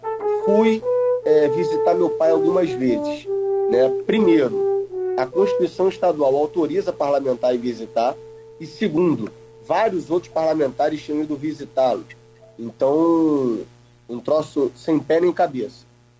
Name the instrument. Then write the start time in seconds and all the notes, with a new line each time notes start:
horn
0.02 A4
0.21 G#4
0.40 A4
0.82 B4
1.22 A4
2.24 G4
2.65 F#4
2.86 D4
3.24 G4
4.07 A4
4.48 G4
4.90 F#4
5.32 B4
5.72 A4